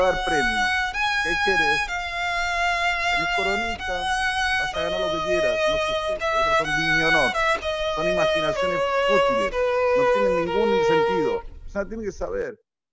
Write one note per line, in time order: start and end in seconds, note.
0.00 0.93 F#5
0.93 1.87 G#5
1.87 3.78 F5
3.78 4.73 F#5
4.73 6.16 D#5
6.20 6.64 E5
6.64 7.33 F#5
7.33 7.57 E5
7.61 8.55 D#5
8.55 9.51 C#5
9.51 10.45 B4
10.45 11.41 A#4